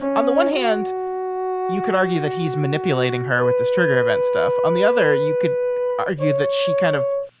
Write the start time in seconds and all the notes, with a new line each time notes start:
0.00 C#4
0.53 F#4
3.35 B4
6.18 C#5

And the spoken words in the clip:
on the one hand, you could argue that he's manipulating her with this trigger event stuff. On the other, you could argue that she kind of